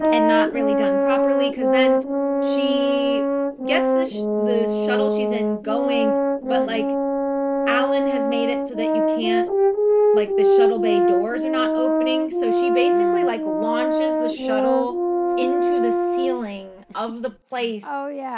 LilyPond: \new Staff \with { instrumentName = "horn" } { \time 4/4 \tempo 4 = 117 dis'4 cis'2 c'4 | cis'2. c'4 | gis2. cis'4~ | cis'8 c'8 cis'2.~ |
cis'4 dis'4 f'8 g'8 gis'4 | g'4 f'4 dis'2 | f'2 dis'2 | c'4 f'2. | }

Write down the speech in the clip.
and not really done properly because then she gets the sh- the shuttle she's in going but Mhm. like alan has made it so that you can't like the shuttle bay doors are not opening so she basically Mm. like launches the shuttle into the ceiling of the place Oh yeah.